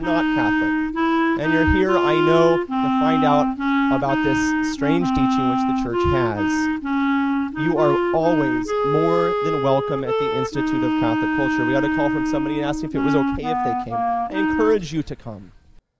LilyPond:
\new Staff \with { instrumentName = "clarinet" } { \time 4/4 \tempo 4 = 130 dis'2 e'4 dis'4 | f'4.~ f'16 c'2 cis'16~ | cis'8. dis'4. cis'8 c'4~ c'16~ | c'8. f'4 dis'4 cis'4~ cis'16~ |
cis'16 dis'8 f'4 dis'4 gis'4~ gis'16~ | gis'4.~ gis'16 a'4 dis'4~ dis'16~ | dis'1 | cis'4 b4 ais4 dis'4 | }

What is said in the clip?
not Catholic. And you're here, I know, to find out about this strange teaching which the church has you are always more than welcome at the Institute of Catholic Culture. We got a call from somebody and asked if it was okay if they came. I encourage you to come.